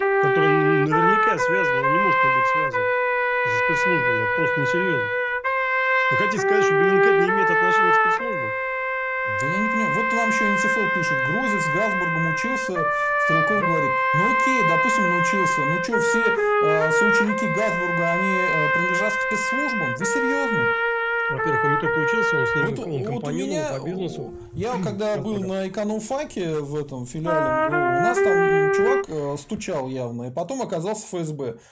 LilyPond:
\new Staff \with { instrumentName = "trumpet" } { \time 4/4 \tempo 4 = 66 g'4 a'8 b'8 c''4 b'4~ | b'2 c''4 g'4 | a'4 c''2.~ | c''2 d''4 c''4~ |
c''4. ais'8 gis'8 ais'8 c''4~ | c''2 ais'4. a'8 | ais'4 f'2.~ | f'2 dis'8 f'8 g'4 | }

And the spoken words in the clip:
Который ну, наверняка связан, но не может не быть связан со спецслужбами. Это просто несерьезно. Вы хотите сказать, что Bellingcat не имеет отношения к спецслужбам? Да я не понимаю. Вот нам еще НТФЛ пишет. Грозев с Газбургом учился. Стрелков да? говорит, ну окей, допустим, научился. Ну что, все э, соученики Газбурга, они э, принадлежат к спецслужбам? Вы серьезно? Во-первых, он не только учился, он с ними вот, он вот у меня, по бизнесу. Я когда был на экономфаке в этом филиале МГУ, у нас там чувак э, стучал явно, и потом оказался в ФСБ.